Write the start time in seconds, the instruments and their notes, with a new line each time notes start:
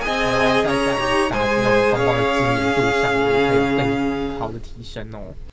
0.00 viola G#4, violin D#5 G#5
0.07 cello C4
0.65 cello C#4, violin C#5 A#5
0.99 cello D#4, viola G4
1.32 cello G#3, viola G#4, violin C5 G#5
1.94 cello C#4, violin C#5 F5
2.58 viola C#4, violin G#4
3.21 cello C#3